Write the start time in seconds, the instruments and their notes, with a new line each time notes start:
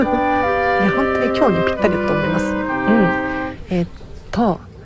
0.00 bassoon B3, clarinet D4, oboe D5, flute G5
0.42 clarinet G4, flute F5
0.90 bassoon C4, flute D#5
1.35 oboe C5
1.76 bassoon G3, clarinet F4, oboe B4, flute D5
2.21 clarinet D#4, flute C5
2.67 bassoon C3, oboe G4